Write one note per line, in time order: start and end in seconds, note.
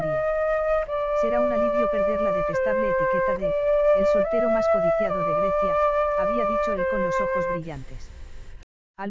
0.00 0.85 D#5
0.87 2.52 D5
2.52 3.37 C5
3.40 4.24 D5
4.24 5.08 E5
5.08 6.76 D5
6.76 7.61 C5